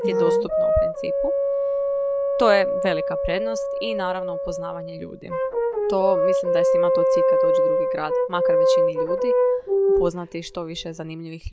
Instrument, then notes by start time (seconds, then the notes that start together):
horn
0.00 A#4
0.48 D#5
0.93 C#5
5.28 C5
5.52 A#4
5.73 G#4
5.98 C#5
6.43 C5
8.07 B4
8.30 C5
8.95 B4
9.07 C5
9.17 B4
9.66 G4